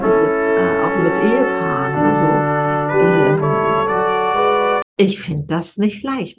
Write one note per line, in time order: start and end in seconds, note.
0.00 0.96 A3
0.00 1.93 C#4
0.00 0.97 E4
0.00 2.88 A4
0.96 1.92 F#3
0.96 2.91 F#4
1.93 2.92 D3
1.93 3.38 D4
2.88 3.88 G3
2.88 3.39 G4
2.88 3.36 B4
3.38 3.86 E4
3.38 4.34 A4
3.38 3.87 C#5
3.87 4.32 F#3
3.87 4.82 F#4
3.87 4.82 D5
4.32 4.81 G#3
4.32 4.82 B4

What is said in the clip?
Dieses, äh, auch mit Ehepaaren. Ne? So, ähm, ich finde das nicht leicht.